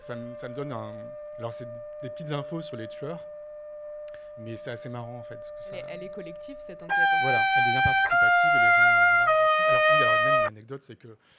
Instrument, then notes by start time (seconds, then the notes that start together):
trumpet
0.00 D5
6.89 G5
8.09 F5
9.26 D#5